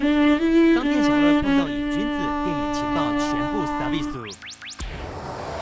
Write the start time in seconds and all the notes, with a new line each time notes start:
0.00 D4
0.39 E4
0.82 D4
1.43 C#4
1.65 D4